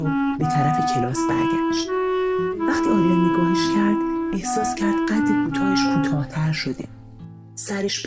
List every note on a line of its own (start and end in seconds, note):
0.00 0.37 C#4
0.38 1.11 B3
1.12 1.84 E4
1.84 2.56 F#4
2.56 4.39 E4
4.39 4.76 B3
4.77 5.11 E4
5.11 5.47 D4
5.47 6.20 C#4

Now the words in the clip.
و به طرف کلاس برگشت. وقتی آریا نگاهش کرد احساس کرد قد کوتاهش کوتاهتر شده. سرش